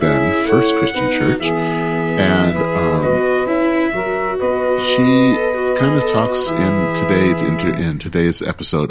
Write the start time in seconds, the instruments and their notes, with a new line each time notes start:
0.00 tuba C#4, viola E4, saxophone G#4, trumpet E5
0.45 tuba A3, saxophone C#5, trumpet F#5
0.92 tuba B3, viola D#4, saxophone B4
1.17 saxophone F#4
1.38 tuba E3, viola B3, saxophone G#4, trumpet E5
2.52 viola G#4, saxophone B4
3.01 tuba B3, viola F#4, trumpet D#5
3.45 tuba C#4, viola E4, trumpet E5
3.92 tuba F#3, viola F#4, saxophone A#4
4.38 tuba B3, saxophone B4, trumpet D#5
5.31 viola A4
5.53 viola F#4
5.77 viola G#4
5.99 viola A4
6.25 viola F#4
6.45 tuba E3, viola G#4, trumpet E5